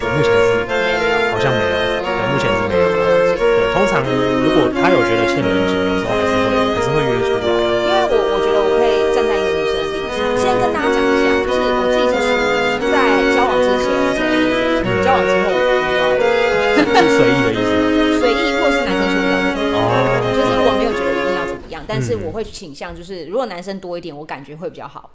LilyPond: <<
  \new Staff \with { instrumentName = "violin" } { \time 4/4 \tempo 4 = 89 cis''4 f''4 dis''4 cis''4 | c''4 cis''4 dis''4 f''4 | dis''2. d''4 | dis''1 |
fis''4 dis''4 f''4 fis''4 | dis''2 cis''4 dis''4 | f''4 fis''4 dis''4 f''4 | fis''4 dis''8 cis''8 dis''4 cis''4 | }
  \new Staff \with { instrumentName = "clarinet" } { \time 4/4 ais'4 c''8 ais'8 c''4 ais'4 | a'4 ais'4 gis'8 fis'8 f'4 | ais'4 gis'4. g'8 f'4 | g'2. gis'4 |
fis'2 gis'4 fis'4~ | fis'4 b'4 ais'4 b'4~ | b'4 ais'4 gis'2 | ais'4 gis'2. | }
  \new Staff \with { instrumentName = "cello" } { \time 4/4 f'1~ | f'2 dis'4 cis'4~ | cis'4 c'4 ais2~ | ais2. b4 |
cis'4 b2 cis'4 | b8 cis'8 dis'8 e'8 fis'2 | gis'4 cis'4 dis'4 cis'4~ | cis'4. c'16 ais16 c'4 f'4 | }
  \new Staff \with { instrumentName = "bassoon" } { \time 4/4 ais4 a2 ais4 | f4 ais4 c'4 cis'4 | fis4 gis4 ais4 ais,4 | dis2. gis4 |
ais4 b4 gis4 ais4 | b4 b,4 fis4 b4 | ais8 gis8 ais4 c'4 cis'4 | fis4 gis2 cis4 | }
>>